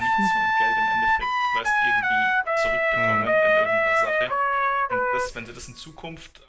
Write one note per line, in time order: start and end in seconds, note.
0.00 1.20 A5
1.20 1.61 B5
1.63 2.02 G#5
2.02 2.43 F#5
2.45 3.26 E5
3.26 3.65 D#5
3.65 4.06 E5
4.06 4.26 D#5
4.29 4.89 C#5
4.89 5.30 B4